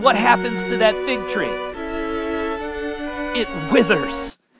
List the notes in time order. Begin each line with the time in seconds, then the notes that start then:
0.00 F#3 F#4 A#4 F#5
0.86 B3 B4 D5
1.72 C#4 E4 A4 E5
2.59 D4 F#5
3.05 B4
3.41 A#3 C#4 C#5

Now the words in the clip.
what happens to that fig tree? It withers